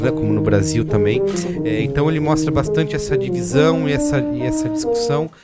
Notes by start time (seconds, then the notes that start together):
0.00 D#3
0.88 G#3
1.12 G3
1.32 F3
1.55 D#3
1.77 C#3
2.19 D#3
2.64 G#3
3.08 G3
3.26 F3
3.52 C4
3.94 D4
4.39 D#4
4.83 A#3